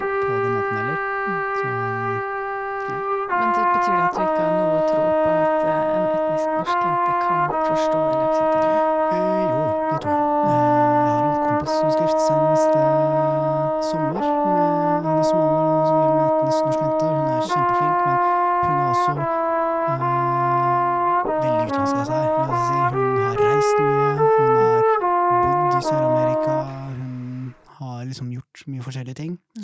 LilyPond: \new Staff \with { instrumentName = "trombone" } { \time 4/4 \tempo 4 = 72 g'1 | f'4 dis'2. | f'4 dis'2. | d'2 dis'2~ |
dis'4 d'4 dis'2~ | dis'4 f'2 e'4 | f'4. dis'8 cis'8 dis'8 f'8 g'8 | gis'4 a'4 f'4 dis'4 | }